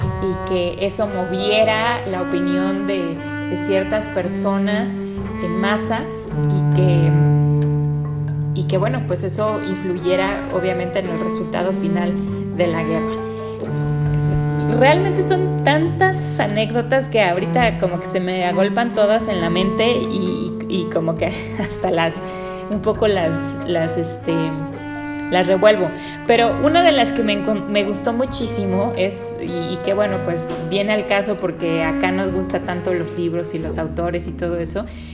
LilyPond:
\new Staff \with { instrumentName = "double bass" } { \time 4/4 \tempo 4 = 57 fis4 b4 cis'4 d'4 | g4 a4 d2~ | d4 d'8 cis'8 b8 a8 g4 | a4 d2.~ |
d8 e8 fis8 g8 a2~ | a8 gis8 fis4 cis'8 b8 cis'8 d'8~ | d'4 cis'2 ais4 | b2 cis'4 gis4 | }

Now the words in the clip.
y que eso moviera la opinión de, ciertas personas en masa y que, y que bueno, pues eso influyera obviamente en el resultado final de la guerra. Realmente son tantas anécdotas que ahorita como que se me agolpan todas en la mente y como que hasta las un poco las, las, este, las revuelvo. Pero una de las que me, me gustó muchísimo es, y, que bueno, pues viene al caso porque acá nos gusta tanto los libros y los autores y todo eso,